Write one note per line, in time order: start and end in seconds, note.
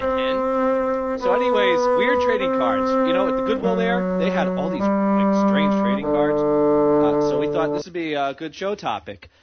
0.00 1.19 C4
1.20 2.38 B3
2.38 3.58 C4
3.62 4.78 F#3
4.78 5.98 G3
6.01 7.81 D3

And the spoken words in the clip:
then. So, anyways, weird trading cards. You know, at the Goodwill there, they had all these like strange trading cards. Uh, so we thought this would be a good show topic.